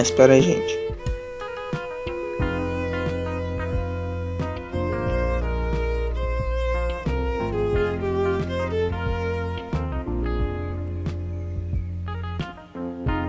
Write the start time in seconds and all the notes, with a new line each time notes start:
0.00 A4
0.98 B4
4.72 C5
5.41 A#4
6.15 C5
7.05 A#4
7.52 G#4
8.00 G4
8.48 C5
8.70 A4
8.93 A#4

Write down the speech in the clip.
espera aí, gente.